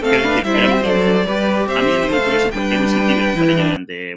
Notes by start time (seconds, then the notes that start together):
0.00 A3 C4 A4 F5
0.22 D4 B4
0.42 G3 E4 C5 E5
0.63 C4
0.83 F#3 A4 D5
1.25 G3 G4 B4
1.66 C4 C5 E5
2.09 A3 A4 F5
2.50 G3 D4 B4 G5
3.34 E3 E4
3.56 D4